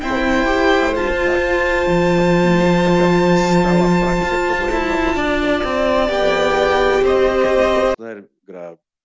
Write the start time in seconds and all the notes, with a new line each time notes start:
0.00 C4 E4 C5 G5
0.45 G4
0.95 F4 A5
1.86 F3
4.22 F4
4.71 E4
5.15 D4 D5
5.63 C4
6.07 B3 G4 G5
7.01 C4 C5 D#5